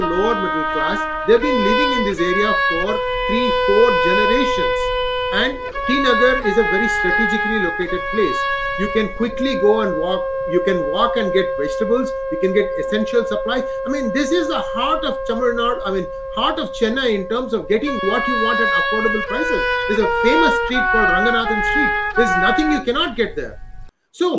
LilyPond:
\new Staff \with { instrumentName = "oboe" } { \time 4/4 \tempo 4 = 84 dis'2 b'4 cis''4 | b'1 | cis''4 gis'2 cis''4~ | cis''4 c''2.~ |
c''1~ | c''1~ | c''4 cis''2 b'4 | ais'4 fis'4 gis'4 fis'4 | }